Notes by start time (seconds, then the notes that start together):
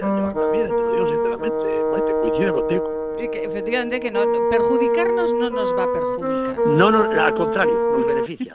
0.00 G3
0.33 D#3
0.68 A#3
1.37 D#3
4.12 A#3
5.50 B3
6.20 C4
6.55 A#3
6.89 A3
7.61 A#3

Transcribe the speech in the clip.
a llevar también, eh, te lo digo sinceramente, Maite, coincide contigo. Que, efectivamente, que no, perjudicarnos no nos va a perjudicar. No, no al contrario, nos beneficia.